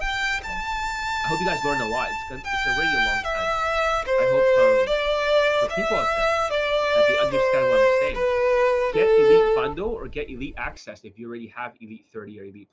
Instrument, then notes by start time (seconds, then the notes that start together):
violin
0.00 G5
0.42 A5
2.44 G5
3.23 E5
4.06 C5
4.86 D5
5.69 E5
6.50 D5
7.31 C5
8.14 B4
8.92 A4